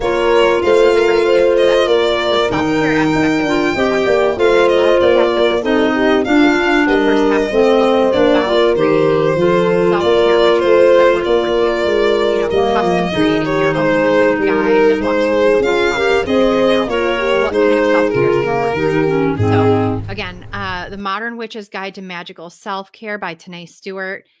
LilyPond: <<
  \new Staff \with { instrumentName = "violin" } { \time 4/4 \tempo 4 = 96 cis''4 f''4. dis''8 d''4 | g''2. f''8 dis''8 | d''4 dis''4 f''4 dis''4~ | dis''4 d''4 c''2 |
d''4 c''4 d''2 | dis''4. cis''8 c''4 ais'4 | c''4 f''4 dis''4 cis''4 | c''4 ais'2 gis'4 | }
  \new Staff \with { instrumentName = "horn" } { \time 4/4 ais'4 c''8 ais'8 c''4 ais'4~ | ais'2 dis''8 d''8 c''4~ | c''8 ais'8 a'8 g'8 f'4 ais'4 | c''4. ais'4. a'4 |
ais'4 c''4 ais'2~ | ais'4 gis'8 g'8 gis'4 ais'4 | gis'4. ais'8 c''4 f'8 g'8 | gis'2 g'4 dis'4 | }
  \new Staff \with { instrumentName = "clarinet" } { \time 4/4 f'1 | dis'4. f'8 g'4 f'4~ | f'4 dis'4 d'2 | c'4 d'8 f'8 g'4 f'4~ |
f'1 | ais4 dis'2.~ | dis'4 f'8 g'8 gis'4 ais'4 | dis'4 f'8 ais8 dis'8 cis'8 c'4 | }
  \new Staff \with { instrumentName = "tuba" } { \time 4/4 ais4 a2 ais4 | dis4 dis'8 d'8 c'8 ais8 a4 | ais4 c'4 d'4 g4 | a4 ais4 dis4 f4 |
ais4 a4 ais4 gis4 | g8 f8 dis4 gis4 g4 | gis4 cis'4 c'4 ais4 | gis4 cis4 dis4 gis,4 | }
>>